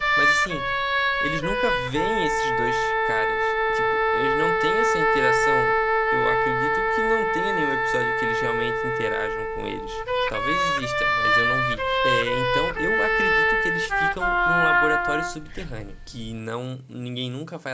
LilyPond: \new Staff \with { instrumentName = "oboe" } { \time 4/4 \tempo 4 = 125 d''4 cis''2 b'4 | a'1~ | a'1~ | a'1~ |
a'1~ | a'4 b'8 cis''4 d''4.~ | d''8 c''4 b'4 a'4.~ | a'4 g'8 f'2~ f'8 | }